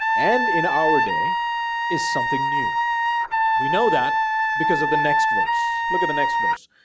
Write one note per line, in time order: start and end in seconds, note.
0.00 1.08 A5
1.08 3.26 A#5
3.31 5.46 A5
5.46 6.55 A#5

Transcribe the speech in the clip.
and in our day is something new. We know that because of the next verse. Look at the next verse.